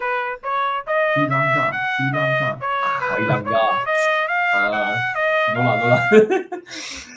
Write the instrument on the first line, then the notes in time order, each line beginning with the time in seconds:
trumpet
0.00 B4
0.43 C#5
0.86 D#5
1.29 E5
1.72 F#5
2.12 D#5
2.60 C#5
3.00 B4
3.45 C#5
3.85 D#5
4.27 F5
4.71 F#5
5.14 D#5
5.55 F5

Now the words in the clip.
伊朗嘎，伊朗嘎，啊伊朗嘎，呃，懂了懂了，